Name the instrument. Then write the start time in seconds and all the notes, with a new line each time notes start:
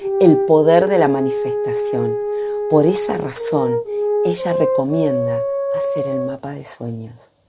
horn
0.00 G4
0.51 G#4
3.36 A#4
3.85 G#4
4.36 C5
4.88 C#5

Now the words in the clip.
el poder de la manifestación. Por esa razón, ella recomienda hacer el mapa de sueños,